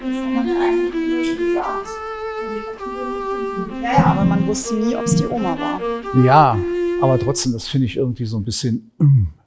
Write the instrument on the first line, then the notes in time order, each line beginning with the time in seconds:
viola
0.00 C4
0.44 F4
0.92 E4
1.37 F4
1.63 G4
1.84 A4
2.78 G4
3.69 C4
4.64 A#3
5.37 C4
5.57 D4
5.78 A#3
6.03 G4
6.52 F4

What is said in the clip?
Das hat man ja eigentlich nur über sie gesagt. Ja, ja, aber man wusste nie, ob es die Oma war. Ja, aber trotzdem, das finde ich irgendwie so ein bisschen mm,